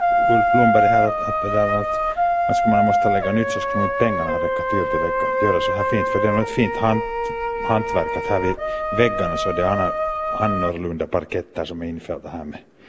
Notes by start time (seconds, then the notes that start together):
0.00 F5
1.07 D#5
2.15 F5
3.21 C#5
4.28 C5
6.40 A#4
8.57 D#5